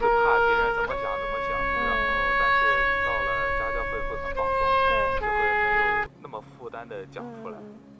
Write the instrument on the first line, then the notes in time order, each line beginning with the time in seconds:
oboe
0.00 A#4
0.89 C#5
4.35 C5
5.21 G#4